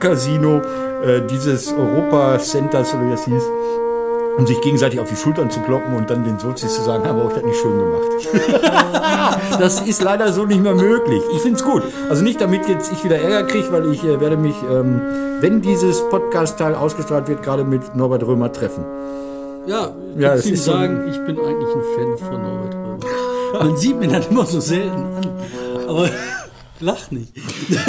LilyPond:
\new Staff \with { instrumentName = "bassoon" } { \time 4/4 \tempo 4 = 73 c'2 d'4 dis'4 | ais2 dis'2 | a4 ais4 dis8 f8 g4 | gis4 ais4 c'8 cis'8 dis'4 |
c'4 gis4 cis'4 ais4 | gis2 cis2~ | cis4 cis'4 ais4 fis4 | b4 e4 fis4 b,4 | }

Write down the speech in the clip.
Casino äh, dieses Europa-Centers oder wie das hieß. Um sich gegenseitig auf die Schultern zu kloppen und dann den Sozis zu sagen, haben wir euch das nicht schön gemacht. Das ist leider so nicht mehr möglich. Ich find's gut. Also nicht, damit jetzt ich wieder Ärger kriege, weil ich äh, werde mich, ähm, wenn dieses Podcast-Teil ausgestrahlt wird, gerade mit Norbert Römer treffen. Ja, Ja, ja ich ihm ist so sagen, ich bin eigentlich ein Fan von Norbert Römer. Man sieht mir das immer so selten an. Aber lach nicht.